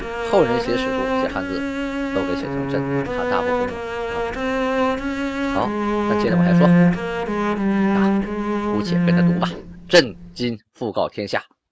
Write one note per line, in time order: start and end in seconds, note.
0.00 0.64 A#3
0.64 1.29 C4
1.30 2.43 C#4
2.43 3.05 C#3
3.05 3.69 B3
3.69 4.33 A#3
4.34 4.98 C4
4.98 5.62 C#4
5.63 6.27 G#3
6.29 6.93 F3
6.94 7.26 A#3
7.26 7.56 G#3
7.56 8.21 G3
8.25 8.85 G#3
8.85 9.50 F3